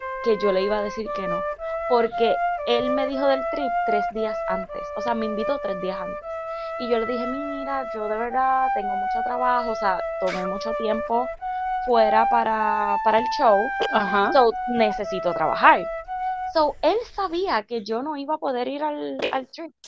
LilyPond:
\new Staff \with { instrumentName = "flute" } { \time 4/4 \tempo 4 = 116 c''2 d''4 e''4 | f''4 d''4 e''4 f''4 | e''4 d''2. | e''1 |
g''4 fis''4 e''2 | d''4. e''8 fis''4 g''4 | a''2 g''2 | fis''4 e''2 fis''4 | }